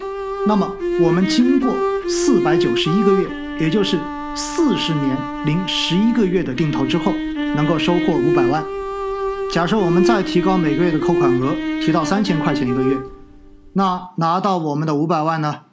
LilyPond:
\new Staff \with { instrumentName = "viola" } { \time 4/4 \tempo 4 = 147 g'2 f'4 dis'8 f'8 | g'4 f'2 g'4 | d'1~ | d'1 |
dis'2 d'4 dis'4 | f'4 g'2. | f'4 dis'2 f'4 | dis'4. d'16 c'16 d'4 g'4 | }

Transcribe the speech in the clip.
那么我们经过四百九十一个月，也就是四十年零十一个月的定投之后，能够收获五百万。假设我们再提高每个月的扣款额，提到三千块钱一个月，那拿到我们的五百万呢？